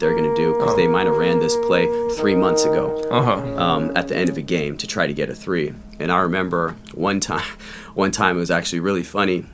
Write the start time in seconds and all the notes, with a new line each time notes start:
0.00 A#3
2.16 D#3
3.28 C#3
4.37 G#3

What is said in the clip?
they're going to do because Oh. they might have ran this play three months ago Uh huh. um, at the end of a game to try to get a three. And I remember one time, one time it was actually really funny.